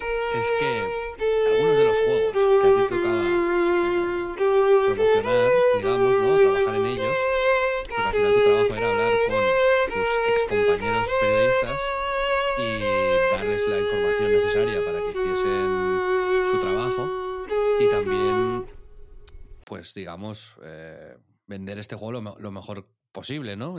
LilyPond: \new Staff \with { instrumentName = "violin" } { \time 4/4 \tempo 4 = 103 ais'2 a'2 | g'4 f'2~ f'8 g'8~ | g'8 a'8 b'4 g'2 | c''4. ais'8 gis'4 ais'4 |
c''4 ais'4 gis'8 ais'8 c''4 | cis''2 c''4 gis'4~ | gis'2 fis'2~ | fis'2 gis'4 fis'4 | }